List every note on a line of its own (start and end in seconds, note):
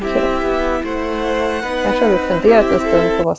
0.00 0.42 C4
0.00 1.63 E4
0.00 0.81 G4
0.00 0.84 E5
0.42 0.82 B3
0.83 1.63 A3
0.83 1.61 C5
0.83 2.47 F#5
1.61 2.02 B3
1.61 2.44 D#4
1.61 2.43 B4
2.02 3.24 C4
2.43 3.24 E4
2.43 2.84 G4
2.43 3.24 E5
2.84 3.24 A4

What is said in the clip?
kropp. Kanske har du funderat en stund på vad